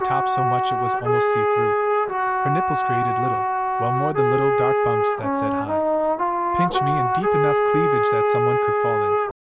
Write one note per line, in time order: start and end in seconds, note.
0.00 1.03 F#4
1.04 2.08 G#4
2.08 4.14 F#4
4.14 5.18 G#4
5.22 5.67 C#4
5.67 6.18 D#4
6.18 6.70 F4
6.73 7.23 F#4
7.23 9.30 G#4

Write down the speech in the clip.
top so much it was almost see through. Her nipples created little, well more than little dark bumps that said hi. Pinch me and deep enough cleavage that someone could fall in.